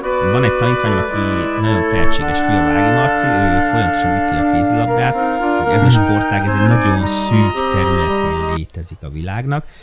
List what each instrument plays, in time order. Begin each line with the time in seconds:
0.00 bassoon B3, clarinet F#4, oboe B4, flute D5
0.83 bassoon A3
1.07 bassoon G#3, clarinet E4
1.62 bassoon A3, oboe A4, flute C#5
2.16 bassoon D3, clarinet D4, flute F#5
2.72 flute F5
4.36 bassoon D4
4.86 bassoon A#3, oboe A#4
5.12 bassoon C4, clarinet D#4
5.39 bassoon D4, clarinet F4
5.64 bassoon A#3, clarinet D4
5.92 bassoon D#4, clarinet D#4, flute G5
6.45 bassoon C4, oboe C5, flute G#5
6.69 oboe D5
6.97 bassoon G3, flute A#5
7.04 oboe D#5
7.28 clarinet F4
7.53 bassoon C4, clarinet G4
8.06 bassoon G3
8.33 bassoon G#3